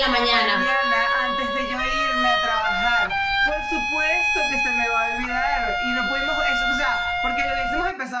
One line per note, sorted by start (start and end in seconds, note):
0.01 1.77 C#5
1.77 2.63 D#5
2.63 3.07 F5
3.09 3.51 G5
3.51 5.27 G#5
5.27 7.92 F5